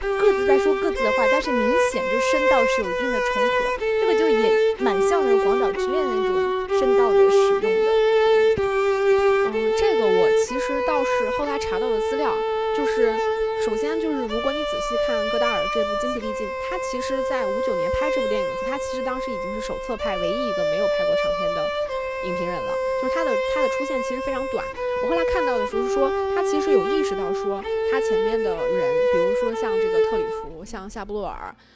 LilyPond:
\new Staff \with { instrumentName = "violin" } { \time 4/4 \tempo 4 = 63 g'4 c''8 b'8 c''4 b'4 | a'4 g'4 fis'4 g'4 | a'4 g'4 a'4 b'4 | a'2. d''4~ |
d''4 c''2.~ | c''4 d''2 c''4~ | c''2 b'4 g'4~ | g'4 a'4 b'4 a'4 | }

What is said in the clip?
各自在说各自的话，但是明显就声道是有一定的重合，这个就也蛮像那个广岛之恋的那种声道的使用的，嗯。嗯，这个我其实倒是后来查到的资料，就是首先就是如果你仔细看戈达尔这部《筋疲力尽》，他其实在五九年拍这部电影的时候，他其实当时已经是手册派唯一一个没有拍过长片的影评人了，就是他的他的出现其实非常短。我后来看到的时候是说，他其实有意识到说，他前面的人，比如说像这个特吕弗、像夏布洛尔，